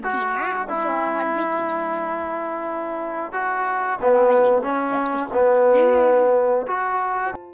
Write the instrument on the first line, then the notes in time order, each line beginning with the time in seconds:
trombone
0.03 F#4
0.68 E4
3.32 F#4
4.01 B3
4.62 C#4
5.33 B3
6.67 F#4